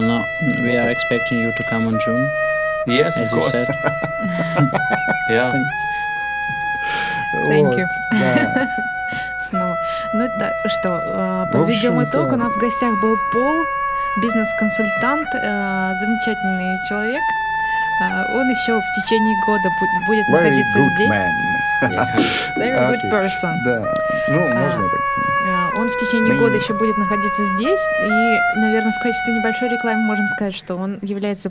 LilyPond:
\new Staff \with { instrumentName = "trumpet" } { \time 4/4 \tempo 4 = 63 e''2 dis''4 e''4~ | e''4 fis''4 gis''2 | fis''2 e''2~ | e''4 cis''2 e''4 |
fis''2 a''4 fis''4 | a''4 gis''2 fis''4~ | fis''4 dis''4 cis''4 b'4 | cis''4 dis''8 f''8 fis''2 | }